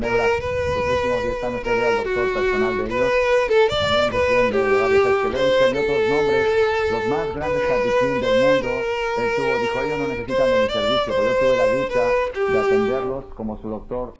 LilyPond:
\new Staff \with { instrumentName = "violin" } { \time 4/4 \tempo 4 = 146 ais'4 b'2. | ais'4 fis'2 b'4~ | b'8 a'8 d''4 b'4 g'4~ | g'4 c''4 a'2~ |
a'2 b'2 | c''4 ais'2.~ | ais'4 c''4 d''4 c''4~ | c''4 b'4 g'2 | }